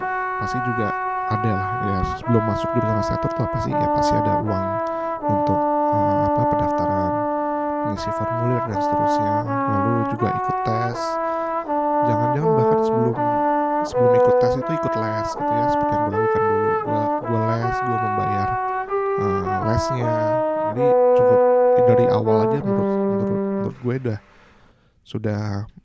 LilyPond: \new Staff \with { instrumentName = "trombone" } { \time 4/4 \tempo 4 = 81 fis'2. e'4~ | e'4 d'4 e'4 d'4~ | d'2~ d'8. e'4 d'16~ | d'8. cis'4 fis'4 e'4 d'16~ |
d'8. a4 d'4 b4 e'16~ | e'8. d'4 a'4 d'8 e'8 fis'16~ | fis'4. g'8. fis'16 e'8 dis'4 | b2 a8 g4. | }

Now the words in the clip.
pasti juga ada lah. Ya sebelum masuk jurusan arsitektur tuh apa sih? Ya pasti ada uang untuk uh, apa pendaftaran mengisi formulir dan seterusnya. Lalu juga ikut tes jangan-jangan bahkan sebelum sebelum ikut tes itu ikut les gitu ya seperti yang gue lakukan dulu. Gue gue les gue membayar uh, lesnya. Jadi cukup dari awal aja menurut menurut menurut gue udah sudah